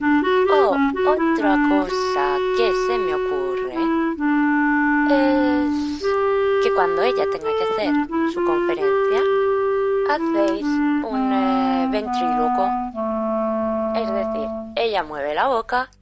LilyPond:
\new Staff \with { instrumentName = "clarinet" } { \time 4/4 \tempo 4 = 130 d'8 fis'8 g'8 cis'8 fis'8 e'8 d'4 | fis'1 | e'4 d'2.~ | d'4 g'2. |
a'4 d'8 e'8 f'4 g'4~ | g'2 e'4 d'4 | c'2 b2 | a1 | }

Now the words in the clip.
O otra cosa que se me ocurre es que cuando ella tenga que hacer su conferencia, hacéis un eh, ventríloco. Es decir, ella mueve la boca